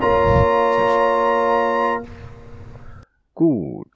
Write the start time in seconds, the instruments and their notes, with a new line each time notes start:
0.00 tuba A#3, trombone F4, horn C#5, trumpet A#5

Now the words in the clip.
Sehr schön. Gut.